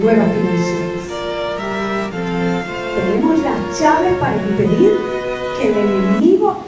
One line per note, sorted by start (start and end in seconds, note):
0.00 1.06 F3
0.00 1.60 F4
0.00 1.05 A4
0.00 1.08 C5
1.06 1.57 A#3
1.06 2.12 A#4
1.06 1.57 D5
1.57 2.10 G3
1.57 2.13 G4
1.57 2.10 E5
2.11 2.64 F3
2.11 2.63 C4
2.11 2.65 A4
2.11 3.17 F5
2.63 3.18 A3
2.63 4.23 F4
2.63 3.19 C5
3.18 4.20 A#3
3.18 4.64 A#4
3.18 4.65 C#5
4.20 4.60 F#3
4.27 5.70 F#4
4.62 5.68 B3
4.62 6.20 B4
4.62 5.71 D#5
5.70 6.20 G#3
5.70 5.96 B3
5.70 6.20 E5
5.97 6.20 C#4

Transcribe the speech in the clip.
nuevas dimensiones. Tenemos las llaves para impedir que el enemigo